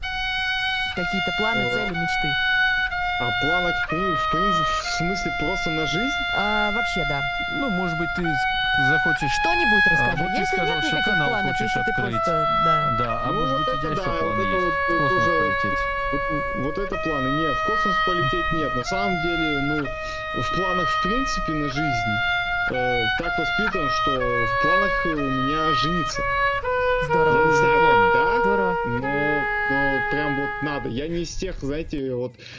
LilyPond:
\new Staff \with { instrumentName = "oboe" } { \time 4/4 \tempo 4 = 62 fis''4 f''4 fis''4 f''4 | dis''4 f''2.~ | f''8 fis''4 gis''4 fis''4.~ | fis''8 e''4 dis''4 cis''4.~ |
cis''4. dis''2 f''8~ | f''8 dis''2 f''4 fis''8 | f''8 dis''8 cis''4 dis''4 cis''8 b'8 | ais'2 gis'2 | }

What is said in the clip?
Какие-то планы, О. цели, мечты. О планах, в, при- в принципе, в смысле просто на жизнь? А, вообще, да. Ну, может быть, ты захочешь... Что-нибудь расскажи. вот ты если сказал, нет что никаких канал планов, хочешь если ты открыть. просто... Да. Да, а Ну, может вот быть, у тебя это еще да, планы вот это есть? вот, в космос тоже- полететь. Вот, вот это планы. Нет, в космос полететь нет. На самом деле, ну, в планах, в принципе, на жизнь э, так воспитан, что в планах у меня жениться. Здорово. Я не знаю, планы. когда, Здорово. но, но прям вот надо. Я не из тех, знаете, вот